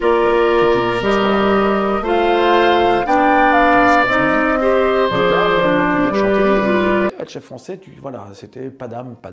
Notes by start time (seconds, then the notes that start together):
0.00 A#3 F4 A#4 D5
1.01 G3 G4 D#5
2.00 A3 F4 C5
2.07 F5
3.05 B3 D4 D5 G5
3.53 F5
4.07 C4 D#4 D#5
4.60 G4 C5
5.09 F3 G#4 D5
5.61 D4
6.10 G3 G4 B4
6.63 F4